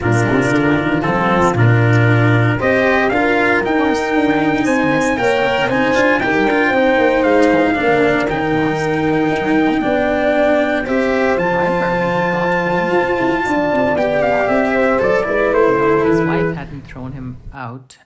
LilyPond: <<
  \new Staff \with { instrumentName = "trumpet" } { \time 4/4 \tempo 4 = 116 ais'2 a'4 ais'4~ | ais'4 dis''4 f''4 g''4~ | g''4 gis''4 g''4 gis''4 | g''2 f''2 |
g''1~ | g''4 e''4 a''2~ | a''2. g''8 f''8 | e''4 d''4 c''4 b'4 | }
  \new Staff \with { instrumentName = "horn" } { \time 4/4 f'1~ | f'4 c''4 ais'2~ | ais'4 c''4 cis''4 c''4 | ais'4 c''2 ais'4~ |
ais'2. d''4~ | d''4 c''2.~ | c''2 d''2~ | d''8 c''4 b'4 a'4 gis'8 | }
  \new Staff \with { instrumentName = "cello" } { \time 4/4 d'2 c'4 d'4~ | d'4 g'4 f'4 dis'4~ | dis'2 ais'4 dis'8 f'8 | g'8 f'8 dis'2 d'4 |
dis'2. d'4~ | d'4 g'4 f'2~ | f'2. g'4~ | g'4 a'8 e'2~ e'8 | }
  \new Staff \with { instrumentName = "tuba" } { \time 4/4 ais,8 c8 d8 dis8 f4 ais,4~ | ais,4 c'4 d'4 dis'4 | d'4 c'4 ais4 c'8 d'8 | dis'8 d'8 c'8 ais8 gis4 ais4 |
dis2 dis'4 b4~ | b4 c'4 f2~ | f4 f'8 e'8 d'8 c'8 b4 | c'4 fis8 gis8 a4 e4 | }
>>